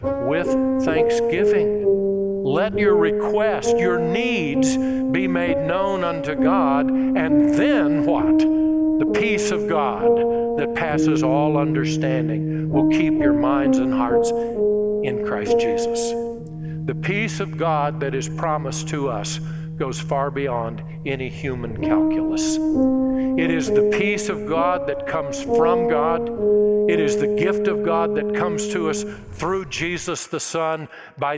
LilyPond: \new Staff \with { instrumentName = "tuba" } { \time 4/4 \tempo 4 = 66 cis'8 c'8 ais8 gis8 g4 gis4 | ais4 c'4 cis'4 c'4 | d'4 dis'4 gis4 ais4 | dis2 dis'8 d'8 c'8 ais8 |
gis4 ais4 dis2~ | dis1 | dis'4 c'4 gis4 cis'4 | ais4 gis2. | }